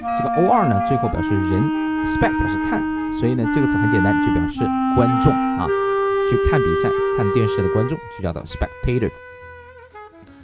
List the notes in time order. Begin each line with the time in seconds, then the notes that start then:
0.00 A#3
1.13 D#4
3.40 D4
4.53 C4
5.64 G4